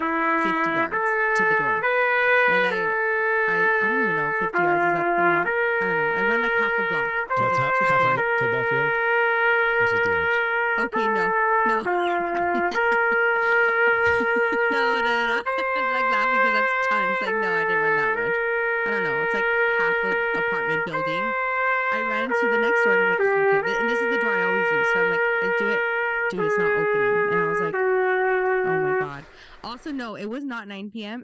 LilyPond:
\new Staff \with { instrumentName = "trumpet" } { \time 4/4 \tempo 4 = 66 e'4 a'4 b'4 a'4~ | a'4 f'4 ais'2 | c''4 ais'2. | a'4 f'4 ais'2~ |
ais'4 c''2 a'4 | ais'2. c''4~ | c''8 ais'4 g'8 ais'2~ | ais'4 gis'4. fis'4. | }